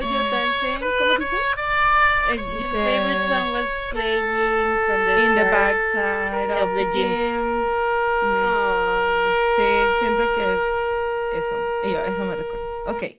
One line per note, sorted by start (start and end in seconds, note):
0.00 0.79 C#5
0.80 1.19 B4
1.19 1.56 C#5
1.56 2.35 D5
2.36 3.94 C#5
3.94 6.31 A4
6.32 13.03 A#4